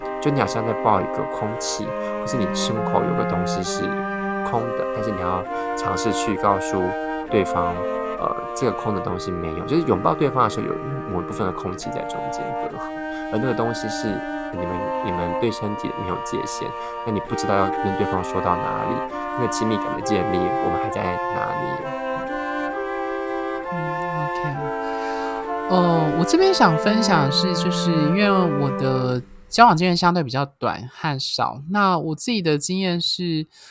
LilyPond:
<<
  \new Staff \with { instrumentName = "flute" } { \time 4/4 \tempo 4 = 66 c''2 dis''4 f''4 | g''4 dis''4 f''4 g''4 | f''8 dis''8 d''4 dis''2~ | dis''4 f''4 g''2 |
a''4 ais''2 g''4 | a''4 ais''4 g''4 a''4 | g''2 a''4 g''4 | f''4 e''4 d''2 | }
  \new Staff \with { instrumentName = "saxophone" } { \time 4/4 g'2 c''2 | d''4 c''4 ais'2 | c''4 ais'2.~ | ais'1 |
c''4 d''2 ais'4 | dis''4 d''4 c''2~ | c''2. a'4~ | a'8 b'8 c''2 b'4 | }
  \new Staff \with { instrumentName = "trombone" } { \time 4/4 dis'2. gis'4 | g'2 f'4 dis'4 | c'4 f'4 g'2~ | g'4 d'4 dis'2~ |
dis'4 f'2 g'4~ | g'4 f'4 g'4 f'4 | e'8 f'8 g'4 f'4 e'4 | f'8 g'8 a'2 g'4 | }
  \new Staff \with { instrumentName = "cello" } { \time 4/4 c'4. ais8 gis8 g8 f4 | g4 c'4 d'4 dis'4 | a4 ais4 dis2~ | dis4 ais4 dis'4 d'4 |
c'4 ais2 dis'8 d'8 | c'4 d'4 e'4 f'4 | c'8 d'8 e'4 f'4 cis'4 | d'4 a8 g8 f4 g4 | }
>>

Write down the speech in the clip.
就你好像在抱一个空气，或是你胸口有个东西是空的，但是你要尝试去告诉对方，呃，这个空的东西没有，就是拥抱对方的时候有有某一部分的空气在中间隔阂，而那个东西是你们你们对身体没有界限，那你不知道要跟对方说到哪里，那个亲密感的建立，我们还在拿捏。嗯，OK。哦，我这边想分享的是，就是因为我的交往经验相对比较短和少，那我自己的经验是，